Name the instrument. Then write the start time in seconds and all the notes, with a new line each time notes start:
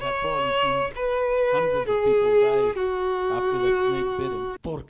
violin
0.00 C#5
0.95 B4
1.85 G#4
2.75 F#4